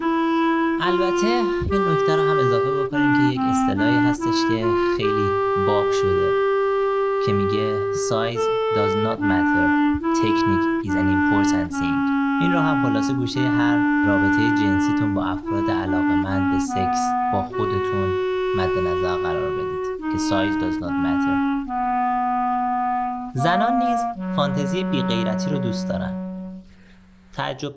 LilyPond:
\new Staff \with { instrumentName = "clarinet" } { \time 4/4 \tempo 4 = 72 e'4 f'4 g'4. d'8 | c'8 d'8 e'8 f'8 g'2~ | g'2 a'4 d'4 | e'4 d'4 cis'2 |
d'2~ d'8 e'8 d'8 cis'8 | b4 fis'2. | dis'4 cis'4 b2 | ais4 fis2. | }